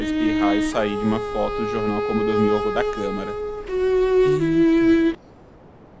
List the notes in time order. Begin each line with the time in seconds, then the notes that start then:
0.00 D#4
0.72 G#4
3.68 F#4
4.39 E4